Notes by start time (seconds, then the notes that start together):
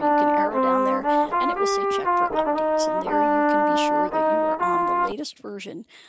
0.00 D4
0.51 C4
1.02 D4
1.31 F4
1.56 G4
2.04 F4
2.33 D#4
2.45 D4
2.54 D#4
3.09 D4
4.11 D#4
4.59 F4